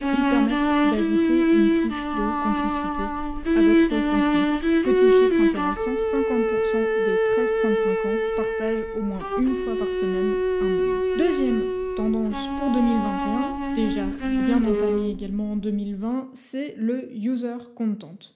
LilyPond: \new Staff \with { instrumentName = "viola" } { \time 4/4 \tempo 4 = 127 cis'4 d'4 e'2 | d'2.~ d'16 e'8.~ | e'16 d'4. e'8 fis'4 e'8 d'16~ | d'16 a'2.~ a'8.~ |
a'2.~ a'8 g'8 | fis'1~ | fis'2 cis'2~ | cis'2 c'4 gis4 | }